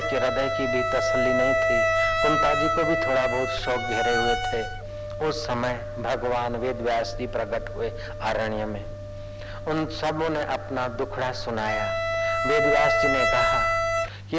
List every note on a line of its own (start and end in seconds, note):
0.00 3.60 E5
3.61 4.79 F#5
4.79 11.67 D5
11.67 14.06 E5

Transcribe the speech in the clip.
के हृदय की भी तसल्ली नहीं थी। कुंता जी को भी थोड़ा बहुत शौक घेरे हुए थे। उस समय भगवान वेद व्यास जी प्रकट हुए आरण्य में। उन सबों ने अपना दुखड़ा सुनाया। वेदव्यास जी ने कहा, कि